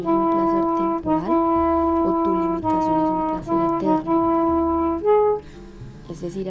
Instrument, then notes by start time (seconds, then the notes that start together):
saxophone
0.00 E4
1.02 D#4
1.22 E4
2.60 D#4
3.43 E4
3.81 D#4
4.02 E4
5.01 G#4